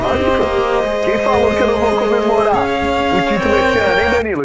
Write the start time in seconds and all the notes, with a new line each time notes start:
0.00 C4 G4 C5 D#5
0.42 A#3
0.83 G#3 G#4
2.53 C#4 C#5 F5
3.35 C4 A#4 G5
3.80 A#3